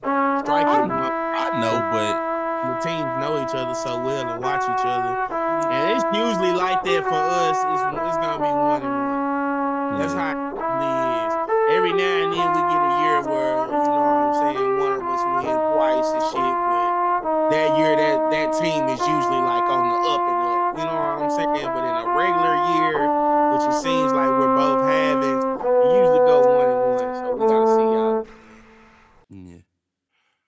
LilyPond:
\new Staff \with { instrumentName = "trombone" } { \time 4/4 \tempo 4 = 68 cis'8 d'8 e'2.~ | e'4 fis'4 e'4. fis'16 g'16 | fis'4 e'8 d'8 cis'2 | e'4 a'8 g'8 f'4 dis'8 d'8~ |
d'8 g'8 f'8 dis'4 f'4 dis'8~ | dis'4. f'2 e'8 | d'8 e'8 f'4 d'4 c'4~ | c'4 b2 a4 | }